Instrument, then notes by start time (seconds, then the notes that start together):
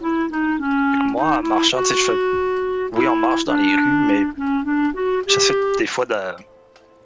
clarinet
0.00 E4
0.29 D#4
0.58 C#4
1.16 D#4
1.40 E4
1.73 F#4
2.91 E4
3.45 D4
4.36 C#4
4.63 D4
4.93 F#4
5.25 G4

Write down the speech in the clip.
Moi, en marchant, tu sais, je fais. Oui, on marche dans les rues, mais j'essaie des fois de.